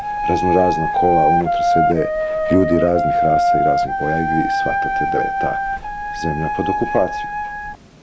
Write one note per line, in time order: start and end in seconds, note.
0.00 0.94 G#5
0.94 1.43 G5
1.44 1.93 F5
1.93 2.90 D#5
2.92 3.85 F5
3.85 5.78 G5
5.82 7.75 G#5